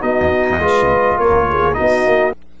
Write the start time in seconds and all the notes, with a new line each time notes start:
0.00 B3 D#4 F#4 D#5
0.58 G#3 F4 B4
1.16 A#3 A#4 C#5
1.50 G#4
1.73 D#4 F#4 D#5
1.79 B3
2.06 A#3